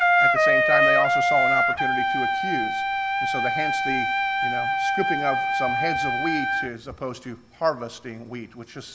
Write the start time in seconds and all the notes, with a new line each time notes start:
0.00 F5
0.35 D#5
1.04 F5
1.76 G5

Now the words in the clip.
At the same time, they also saw an opportunity to accuse. And so, the, hence the you know, scooping of some heads of wheat as opposed to harvesting wheat, which just